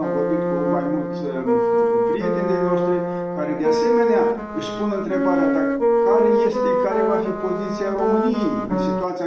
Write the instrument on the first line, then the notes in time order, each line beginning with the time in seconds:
bassoon
0.00 F3
1.45 A#3
2.19 F3
3.62 A#3
4.35 G#3
5.08 C#4
5.79 A#3
6.51 B3
6.88 A3
7.23 G#3
7.97 A3
8.31 G#3
8.68 F#3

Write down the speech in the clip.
am vorbit cu mai mulți prieteni de noștri care de asemenea își pun întrebarea dacă care este, care va fi poziția României în situația